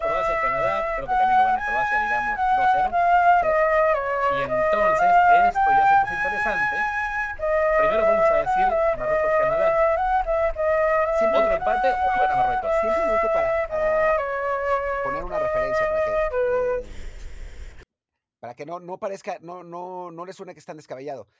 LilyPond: \new Staff \with { instrumentName = "flute" } { \time 4/4 \tempo 4 = 114 e''2 fis''4 gis''4~ | gis''8 fis''4 f''4 dis''4 cis''8~ | cis''8 dis''4 f''4 g''4 gis''8~ | gis''2 dis''4 e''4 |
fis''8 e''8 dis''4 e''4 fis''8 e''8 | dis''4 e''4 fis''2 | e''2 dis''4 cis''4~ | cis''4 dis''2 b'4 | }